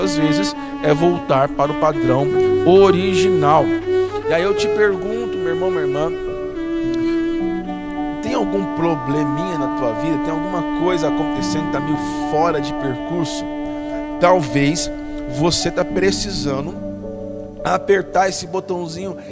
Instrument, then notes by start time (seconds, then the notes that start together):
viola
0.01 D4
0.54 C#4
1.63 D4
1.93 E4
2.18 F#4
2.76 G4
2.99 F#4
3.58 E4
3.82 F#4
4.09 G#4
4.22 A4
4.37 G#4
4.92 F#4
6.55 E4
7.66 D4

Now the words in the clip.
às vezes, é voltar para o padrão original. E aí eu te pergunto, meu irmão, minha irmã, tem algum probleminha na tua vida? Tem alguma coisa acontecendo que está meio fora de percurso? Talvez você está precisando apertar esse botãozinho